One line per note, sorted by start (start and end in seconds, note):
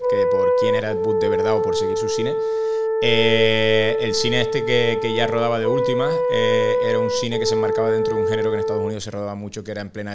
0.00 0.83 B4
0.86 5.61 A4
5.61 7.28 B4
7.30 8.97 A4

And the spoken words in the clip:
que por quién era Ed Wood de verdad o por seguir su cine. Eh, el cine este que, que ya rodaba de última era un cine que se enmarcaba dentro de un género que en Estados Unidos se rodaba mucho, que era en plena